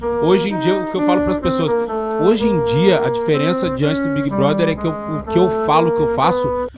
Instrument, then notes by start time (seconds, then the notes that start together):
bassoon
0.01 A#3
0.49 D#4
0.97 D4
1.41 C4
1.66 A#3
1.87 A3
2.39 A#3
3.32 C4
3.80 C#4
4.29 G3
4.75 G#3
5.25 A3
5.71 A#3
6.20 B3